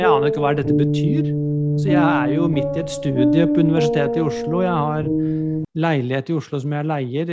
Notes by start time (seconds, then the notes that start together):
0.00 A3
0.64 D3
1.87 D4
2.53 C#4
3.15 D4
3.75 A#3
5.01 D#3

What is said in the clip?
jeg aner ikke hva dette betyr. Så jeg er jo midt i et studie på Universitetet i Oslo. Jeg har leilighet i Oslo som jeg leier.